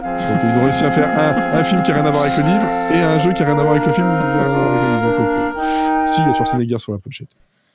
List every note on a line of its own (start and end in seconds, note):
0.00 3.44 F3
0.00 3.43 C4
0.00 2.41 G#4
0.00 5.53 F5
2.41 3.44 A4
3.44 3.96 A#3
3.44 3.96 D4
3.44 6.59 A#4
3.96 4.49 C4
3.96 4.48 D#4
4.49 5.00 D4
4.49 5.01 F4
5.00 5.53 A#3
5.00 5.54 D4
5.54 6.59 D#4
5.54 6.59 G5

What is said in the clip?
Donc ils ont réussi à faire un, un film qui a rien à voir avec le livre et un jeu qui a rien à voir avec le film qui a rien à voir avec le livre. Donc euh, pff, si, il y a Schwarzenegger sur la pochette.